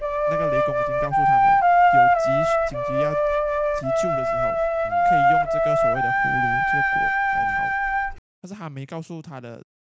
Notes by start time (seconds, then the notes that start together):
0.00 D5
1.10 G5
1.61 F5
2.14 E5
2.73 D5
3.82 E5
4.89 F5
5.45 E5
5.95 G5